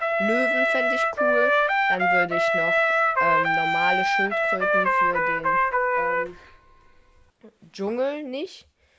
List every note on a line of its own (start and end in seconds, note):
0.00 1.14 E5
1.17 1.68 D5
1.68 1.96 G5
1.99 2.27 F5
2.30 3.16 E5
3.16 3.44 C5
3.44 4.30 G5
4.30 4.59 E5
4.59 4.84 D5
4.84 5.13 C5
5.14 5.42 B4
5.44 5.71 C5
5.71 6.29 B4